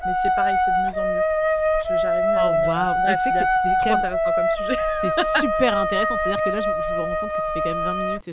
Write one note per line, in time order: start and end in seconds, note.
0.00 0.91 F#5
0.92 1.83 D#5
1.83 2.73 E5
2.73 4.10 F#5
4.10 4.55 E5
4.55 8.19 D#5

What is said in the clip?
Mais c'est pareil, c'est de mieux en mieux. J'arrive mieux à oh, wow. c'est trop intéressant comme sujet. C'est super intéressant. C'est-à-dire que là, je, me rends compte que ça fait quand même 20 minutes et